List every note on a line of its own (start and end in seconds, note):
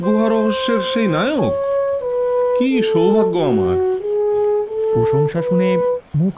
0.01 1.34 C5
1.35 2.01 C#5
2.01 2.67 B4
2.70 3.35 A4
3.35 3.99 F#4
3.99 4.66 G#4
4.66 5.33 A4
5.33 6.00 B4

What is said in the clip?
গুহা রহস্যের সেই নায়ক? কি সৌভাগ্য আমার। প্রশংসা শুনে মুখ